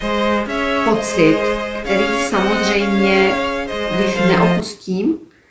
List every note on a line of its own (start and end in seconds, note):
0.00 0.46 G#3
0.00 4.15 G#4
0.00 0.47 C5
0.00 0.45 D#5
0.46 0.92 C#4
0.46 0.93 C#5
0.46 0.93 E5
0.92 1.84 G#3
0.92 1.84 C5
0.92 1.84 D#5
1.84 2.31 C#4
1.84 2.30 C#5
1.84 2.30 F5
2.31 2.77 C4
2.31 2.77 D#5
2.31 2.78 F#5
2.77 3.70 C#4
2.77 3.66 C#5
2.77 3.67 F5
3.66 3.90 G#3
3.66 4.58 C5
3.66 4.13 D#5
3.90 4.13 F#3
4.15 4.60 F3
4.15 4.60 A4
4.15 4.38 F5
4.42 4.60 D#5